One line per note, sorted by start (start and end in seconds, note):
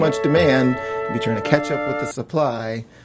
0.00 0.72 A3
0.00 2.11 A4
0.00 0.72 C#5
0.00 1.43 E5
0.72 1.41 C#4
0.72 1.44 A4
1.41 2.11 D4
1.41 2.11 D5
1.41 2.11 F5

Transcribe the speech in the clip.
much demand and be trying to catch up with the supply.